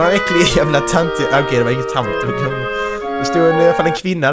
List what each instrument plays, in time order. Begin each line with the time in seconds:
0.00 bassoon G#3, clarinet G#4, oboe B4, flute D#5
0.24 clarinet F#4
0.49 bassoon A#3, clarinet F4, oboe A#4, flute D5
0.99 bassoon D#3, clarinet G4, flute D#5
2.00 bassoon E3, clarinet G#4, oboe C5
2.24 bassoon F#3, oboe C#5
2.49 bassoon G#3, oboe C5
2.99 bassoon C#4, oboe C#5, flute F5
3.48 bassoon A#3, clarinet A#4, flute G5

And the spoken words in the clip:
en äcklig jävla tant, okej det var ingen tant. det stod en, i alla fall en kvinna